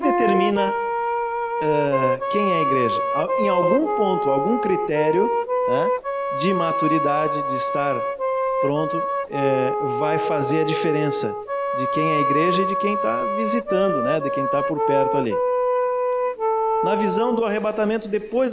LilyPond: \new Staff \with { instrumentName = "saxophone" } { \time 4/4 \tempo 4 = 110 f'4 ais'2~ ais'8 c''8 | cis''2 c''4 gis'4~ | gis'4 ais'4 b'4 cis''4~ | cis''2. c''4 |
cis''4 gis'2.~ | gis'4 cis''2.~ | cis''4 d''4 cis''4 a'4 | b'2 a'2 | }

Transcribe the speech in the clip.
determina uh, quem é a igreja? Em algum ponto, algum critério né, de maturidade, de estar pronto, é, vai fazer a diferença de quem é a igreja e de quem está visitando, né, de quem está por perto ali. Na visão do arrebatamento depois